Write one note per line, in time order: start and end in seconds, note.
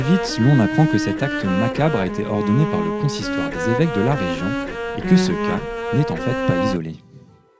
0.00 0.28 A#3
0.28 1.17 D#4
1.19 1.44 D4
1.44 1.74 C4
1.77 2.07 A#3
2.07 3.21 G#3
3.21 3.51 C#4
3.54 3.82 B3
3.82 4.12 A#3
4.13 4.38 C4
4.38 4.67 C#4
4.70 4.99 A#3
5.03 5.30 F#3
5.30 5.57 G#3
5.57 6.16 A#3
6.17 6.76 C4